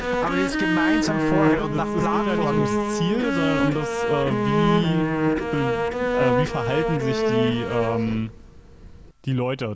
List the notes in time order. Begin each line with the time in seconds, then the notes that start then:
0.00 B3
0.28 C#4
0.51 D#4
1.06 D#3
1.57 G#3
3.22 C#4
3.72 A#3
4.29 G#3
4.83 D#3
5.39 A#3
5.92 B3
6.47 A#3
7.00 A3
7.52 A#3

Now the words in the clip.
aber dieses gemeinsam Vorgehen ja, und nach Plan vorgehen. Es geht ja nicht ums Ziel, sondern um das, äh, wie, äh, wie verhalten sich die, ähm, die Leute.